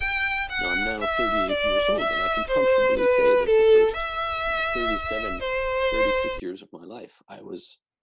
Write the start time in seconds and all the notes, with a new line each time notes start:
0.00 G5
0.49 F#5
1.00 E5
1.48 D5
1.98 E5
2.47 C5
2.96 B4
3.46 A4
3.93 E5
5.40 C5